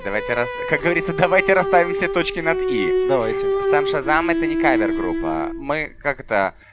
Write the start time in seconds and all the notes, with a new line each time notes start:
0.00 B4
0.79 G4
2.40 F#4
3.20 G4
4.03 E4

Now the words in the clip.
Давайте, рас... как говорится, давайте расставим все точки над «и». Давайте. Сам Шазам— это не кавер-группа. Мы как-то...